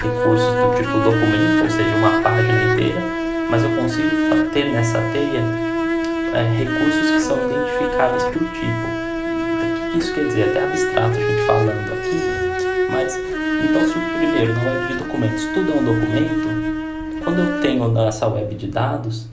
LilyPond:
\new Staff \with { instrumentName = "cello" } { \time 4/4 \tempo 4 = 108 b4. cis'8 dis'4 e'4 | fis'4 e'2 dis'4 | e'1 | dis'4 b2 e'4~ |
e'2 fis'2 | gis'4 fis'2. | dis'4 e'4 f'4 dis'4~ | dis'2. d'4 | }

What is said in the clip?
recursos do tipo documento, ou seja, uma página inteira, mas eu consigo ter nessa teia é, recursos que são identificáveis por tipo. Então, o que, que isso quer dizer? Até abstrato a gente falando aqui, mas então se o primeiro na web de documentos tudo é um documento, quando eu tenho nessa web de dados,